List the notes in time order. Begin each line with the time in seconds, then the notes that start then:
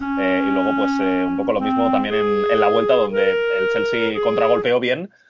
0.00 C#4
1.57 C4
2.07 G#4
3.10 A#4
4.12 G#4